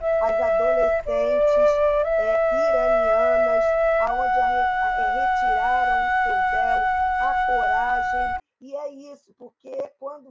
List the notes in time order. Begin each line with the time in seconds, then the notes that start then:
0.00 E5
1.05 D5
2.03 E5
4.07 F#5